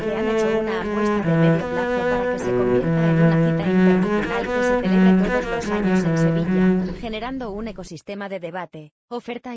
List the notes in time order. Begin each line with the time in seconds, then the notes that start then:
0.00 A3
0.83 G#3
1.23 E3
1.59 B3
2.42 B2
2.82 E3
3.64 F#3
4.02 G#3
4.24 A#3
4.45 B3
4.83 F#3
5.27 B3
5.43 A#3
5.64 G#3
5.83 F#3
6.03 E3
6.47 F#3